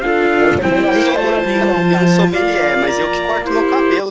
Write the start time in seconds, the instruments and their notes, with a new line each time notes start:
0.00 cello D4, viola F4, clarinet A4, trumpet F5
0.59 cello C4, viola E4, clarinet C5, trumpet G5
0.87 cello A#3
1.15 cello A3, viola F4, trumpet A5
1.44 cello G3
1.76 cello F3
2.32 cello A#3, clarinet D5, trumpet F5
2.87 trumpet A#5
3.44 viola E4, clarinet G4, trumpet C5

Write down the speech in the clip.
É, Eu também não arriscaria nenhum, não, nenhum sommelier, mas eu que corto meu cabelo